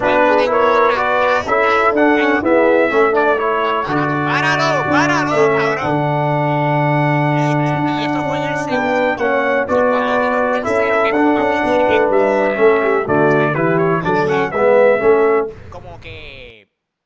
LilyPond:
<<
  \new Staff \with { instrumentName = "trumpet" } { \time 4/4 \tempo 4 = 124 b'4 cis''4 d''4 e''4 | fis''4 e''4. d''8 cis''4 | d''2. e''4 | fis''1~ |
fis''2 g''4 fis''4 | d''2 e''4 fis''4~ | fis''4 e''2 d''4 | b'8 cis''8 d''8 fis''8 e''2 | }
  \new Staff \with { instrumentName = "horn" } { \time 4/4 fis'8 gis'8 ais'4 b'4 a'4~ | a'4 gis'4 a'2~ | a'1~ | a'1~ |
a'2 b'4 cis''4 | b'2 a'2 | b'2 a'8 g'8 fis'4 | g'4 a'4 b'4 a'4 | }
  \new Staff \with { instrumentName = "trombone" } { \time 4/4 d'4 e'4 fis'4 e'4 | d'8 cis'8 b4 cis'8 d'8 e'4 | fis'2. cis'4 | d'1~ |
d'2. cis'4 | fis'2 e'4 d'4~ | d'2 cis'4 a4 | e'4 d'8 cis'8 b4 cis'4 | }
  \new Staff \with { instrumentName = "tuba" } { \time 4/4 b2. cis'4 | d'4 e'4 a2 | d2 d'4 a4 | d1 |
d'4 cis'4 b4 ais4 | b2 cis'4 d'8 cis'8 | b8 a8 g4 a4 d4 | e4 fis4 gis4 a4 | }
>>